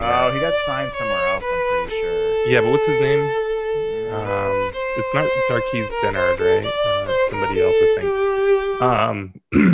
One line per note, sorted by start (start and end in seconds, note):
0.02 0.92 D5
0.92 1.40 C#5
1.40 1.87 B4
1.89 4.24 A4
4.24 4.72 B4
4.73 5.90 C5
5.90 6.13 A#4
6.14 6.37 C5
6.38 6.62 A4
6.63 7.06 D5
7.06 7.30 C5
7.32 7.54 A#4
7.54 8.00 A4
8.00 8.95 G4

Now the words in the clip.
Oh, that? he got signed somewhere else. I'm pretty sure. Yeah, but what's his name? Mm. Um, it's not Darqueze Dennard, right? Uh, somebody else, I think. Um,